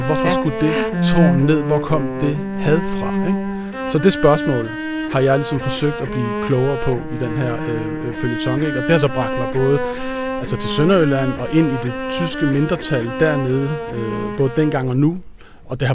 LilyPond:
\new Staff \with { instrumentName = "cello" } { \time 4/4 \tempo 4 = 129 c'4 a4 f4 d4 | c4 g2. | c'8 d'4. dis'4 ais4 | c'8 ais8 gis4 ais4 dis4~ |
dis4. dis'4 d'4 c'8~ | c'8 b4 c'4 gis4 cis'8~ | cis'8 ais4 c'4 d'8 ais8 dis'8 | c'4 ais4 gis4 ais4 | }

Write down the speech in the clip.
hvorfor ja. skulle det tårn ned? Hvor kom det had fra? Ikke? Så det spørgsmål har jeg ligesom forsøgt at blive klogere på i den her øh, øh følgetong. Ikke? Og det har så bragt mig både altså til Sønderjylland og ind i det tyske mindretal dernede, øh, både dengang og nu. Og det har